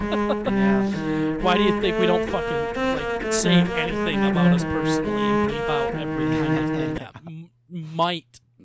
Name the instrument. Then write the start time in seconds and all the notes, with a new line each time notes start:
cello
0.00 G#3
0.47 G3
0.94 D#3
1.41 G#3
1.82 A3
2.29 A#3
2.75 C4
2.97 A#3
3.22 A3
3.43 F3
3.65 A#3
3.90 G#3
4.12 G3
4.34 F3
4.58 D#3
5.04 G#3
5.49 A#3
5.92 D#3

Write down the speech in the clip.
yeah. why do you think we don't fucking like say anything about us personally and bleep out every kind of thing that m- might